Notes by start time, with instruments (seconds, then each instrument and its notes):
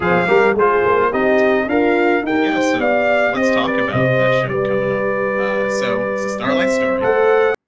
0.00 tuba F3, trombone G#4, horn C5, trumpet F5
0.27 tuba G3, trombone G4, horn A#4
0.53 tuba G#3, horn G#4, trumpet C5
0.59 trombone F4
0.85 tuba A#3
1.10 tuba C4, trombone D#4, horn G4, trumpet D#5
1.66 tuba D4, horn F4, trombone A#4, trumpet F5
2.22 tuba D#4, trombone G4, horn A#4, trumpet G5
2.54 horn C5
2.78 tuba B3, horn D5, trumpet F5
3.34 tuba C4, horn C5, trumpet D#5
3.62 horn B4, trumpet D5
3.91 tuba C3, horn C5, trumpet D#5
4.48 tuba G3, horn B4, trumpet D5
6.42 tuba C4, horn C5, trumpet E5
7.00 tuba A3, trombone A4, trumpet F#5